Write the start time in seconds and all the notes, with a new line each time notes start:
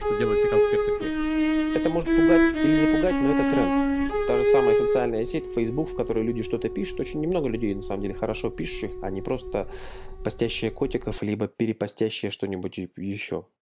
0.01 G#4
1.00 D#4
2.06 E4
2.54 D#4
3.08 C#4
4.09 G#4
5.09 F#4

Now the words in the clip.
что делаете конспекты книг? Это может пугать или не пугать, но это тренд та же самая социальная сеть, Facebook, в которой люди что-то пишут, очень немного людей, на самом деле, хорошо пишущих, а не просто постящие котиков, либо перепостящие что-нибудь еще.